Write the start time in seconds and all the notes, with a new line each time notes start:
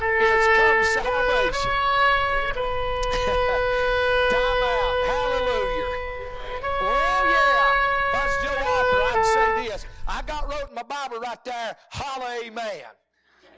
0.00 A4
1.04 B4
1.52 C#5
2.55 B4
6.61 C#5
8.64 B4
9.13 A4